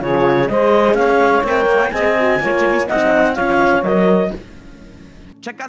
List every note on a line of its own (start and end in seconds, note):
0.00 0.48 C#3
0.00 0.48 F4
0.00 0.49 G#4
0.00 0.48 C#5
0.48 0.94 G#3
0.48 1.43 G#4
0.48 0.95 C5
0.48 0.94 D#5
0.94 1.42 C#4
0.94 1.91 C#5
0.94 1.42 F5
1.43 1.65 C4
1.43 1.91 A#4
1.43 1.91 G5
1.65 1.89 A#3
1.91 2.39 C4
1.91 2.16 G#4
1.91 2.41 D#5
1.91 2.87 G#5
2.20 2.40 F#4
2.39 2.87 A#3
2.39 2.88 F4
2.39 2.87 C#5
2.87 3.38 C4
2.87 3.35 D#4
2.87 3.34 D#5
2.87 3.35 F#5
3.34 3.82 C#4
3.34 3.83 F4
3.34 4.30 C#5
3.34 3.83 F5
3.82 4.30 F#3
3.82 4.32 A#4
3.82 4.33 D#5